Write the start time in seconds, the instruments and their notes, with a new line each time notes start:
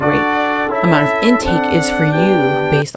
0.00 tuba D4, trombone F#4, horn A4, trumpet D5
0.68 tuba C#4, trombone E4, trumpet E5
1.41 tuba C4, trombone D4, trumpet F#5
2.12 tuba B3, horn G4, trumpet G5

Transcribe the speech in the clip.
right amount of intake is for you based